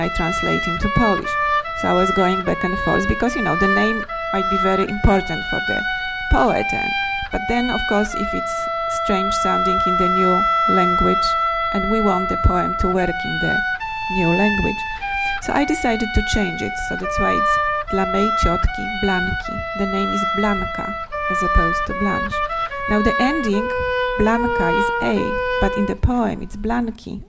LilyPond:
\new Staff \with { instrumentName = "oboe" } { \time 4/4 \tempo 4 = 74 e''4 cis''8 d''8 e''4 cis''4 | d''4 e''4 fis''2 | g''4 fis''4 e''2~ | e''1 |
fis''4 a''4. g''8 fis''4~ | fis''4 d''4 e''4 fis''4 | e''2 d''4 cis''8 d''16 e''16 | cis''4 b'4 ais'4 b'4 | }